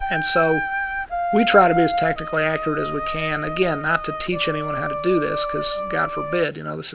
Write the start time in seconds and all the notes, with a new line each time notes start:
0.00 G5
1.10 F5
2.15 D#5
4.31 D5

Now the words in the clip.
And so we try to be as technically accurate as we can. Again, not to teach anyone how to do this, because God forbid, you know, this